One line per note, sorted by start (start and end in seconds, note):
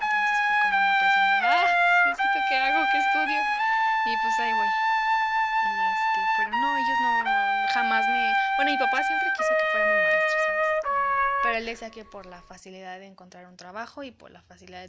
0.00 0.72 G#5
0.72 1.41 G5
1.41 2.13 F5
2.18 3.26 G5
3.26 3.58 G#5
3.58 6.48 A5
6.52 7.24 A#5
7.25 9.38 G5
9.38 10.82 D#5
10.84 11.56 C#5